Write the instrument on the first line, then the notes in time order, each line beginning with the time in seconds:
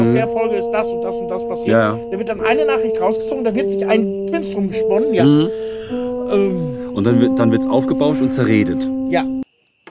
tuba
0.00 A#3
2.39 A3
3.53 G3
4.71 A3
5.89 B3
7.07 C4